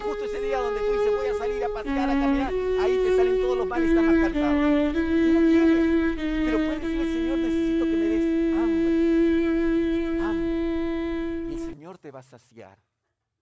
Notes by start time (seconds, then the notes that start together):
0.00 G#4
1.85 C#4
2.47 F#4
3.75 E4
4.33 D4
4.93 E4
6.17 D#4
6.82 E4